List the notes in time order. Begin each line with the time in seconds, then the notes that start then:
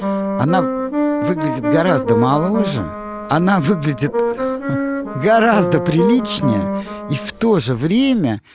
0.00 G3
0.45 C4
0.90 D4
1.35 D#4
1.62 D4
1.84 C4
2.05 A#3
2.28 G#3
2.52 G3
2.74 G#3
4.11 A#3
4.36 C4
4.58 C#4
5.04 G#3
5.50 F3
5.96 A#3
6.16 G#3
6.39 G3
6.84 G#3